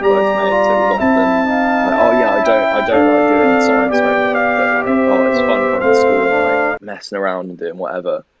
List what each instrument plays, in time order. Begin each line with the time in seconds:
0.00 tuba G3, trombone G4, horn D5, trumpet A#5
0.50 trombone F4
0.97 tuba C4, trombone E4, horn E5, trumpet A5
1.44 trombone D#4, horn F5
1.91 tuba C#4, trombone E4, horn E5
2.45 trumpet G5
2.90 tuba D4, trombone A4, horn D5, trumpet F5
3.41 tuba C4
3.89 tuba B3, trombone G4, trumpet G5
4.34 trumpet F5
4.85 tuba C4, horn C5, trumpet E5
5.33 tuba B3
5.80 tuba A3, trombone C4, trumpet F5
6.29 trombone D4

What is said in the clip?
close mates, it was often like, oh yeah, I don't, I don't like doing science homework, but like, oh, it's fun coming to school and like messing around and doing whatever.